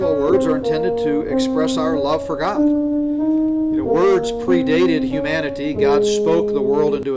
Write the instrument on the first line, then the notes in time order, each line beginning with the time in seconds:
tuba
0.00 C#4
0.32 C4
0.62 A#3
1.30 C4
1.91 C#4
2.54 D4
3.18 D#4
3.85 A#3
4.46 C4
5.10 C#4
5.74 G#3